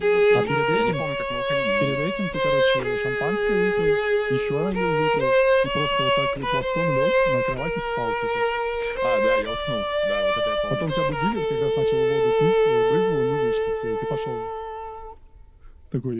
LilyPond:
\new Staff \with { instrumentName = "violin" } { \time 4/4 \tempo 4 = 127 gis'4 ais'4 cis''2~ | cis''4 c''4 gis'2~ | gis'2 ais'4 c''4 | cis''4. b'8 c''2 |
ais'2. c''4 | d''2. c''8 ais'8 | a'1~ | a'1 | }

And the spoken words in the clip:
Вот. Я А не, перед Я не этим- помню, как мы уходили. Перед этим ты, короче, шампанское выпил, еще налил, выпил, и просто вот так пластом лег на кровати спал, типа. А, да, я уснул. Да, вот это я помню. Потом тебя будили, ты как раз начал воду пить, э, брызнул, и мы вышли, все, и ты пошел. Такой,